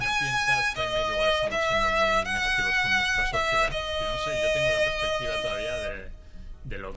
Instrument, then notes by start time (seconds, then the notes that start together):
violin
0.00 G#5
0.75 D#5
1.51 E5
2.25 F#5
3.32 E5
3.71 D#5